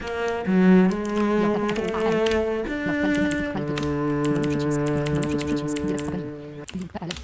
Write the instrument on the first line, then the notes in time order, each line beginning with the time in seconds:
cello
0.00 A#3
0.46 F#3
0.89 G#3
1.75 A3
2.67 D4
3.54 D3